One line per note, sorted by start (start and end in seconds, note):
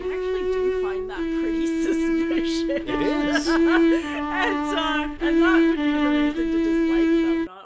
0.00 1.15 F#4
1.16 2.86 E4
2.86 3.44 D4
3.45 4.01 E4
4.01 5.17 D4
5.21 5.76 E4
5.76 6.34 D4
6.34 7.47 E4